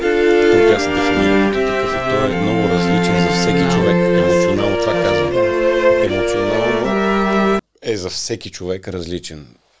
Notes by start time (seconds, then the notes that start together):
0.00 D4 F4 A4 F5
0.59 A3
0.75 A#3 D4 G4
1.15 G3
1.52 C4 E5
1.91 C3
2.27 F3 A4 F5
3.80 F4 C5
4.56 A#3 A#4 D5
5.31 A3 C5
6.08 A#3 A#4 D5
6.46 A3
6.83 G3 G4 E5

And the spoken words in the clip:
първо тя се дефинира като такъв и той е много различен за всеки човек. Емоционално, Аз това казвам. казвам. Да. Емоционално е за всеки човек различен.